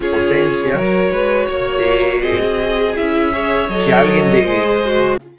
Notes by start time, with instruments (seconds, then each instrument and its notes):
0.00 cello C#4, viola F4, violin G#4 C#5
0.73 cello F#3, viola F#4, violin A#4
1.11 cello G#3, violin B4
1.46 cello A#3, violin C#5
2.21 cello C4, violin G#4 D#5
2.95 cello C#4, viola E4, violin E5
3.32 viola G#4, violin C#5
3.68 cello F#3, viola A4, violin D#5
4.43 cello G#3, viola G#4, violin C5
4.85 viola F#4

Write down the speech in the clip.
potencias. Eh, si alguien de,